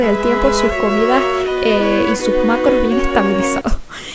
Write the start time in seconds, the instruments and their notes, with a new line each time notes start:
0.00 cello G#3, viola G#4, violin B4 E5
0.69 cello A#3, viola F#4, violin C#5
1.45 cello B3, violin B4 D#5
1.78 viola E4, violin C#5
2.18 viola D#4, violin F#4 B4
2.90 cello A#3, viola C#4, violin C#5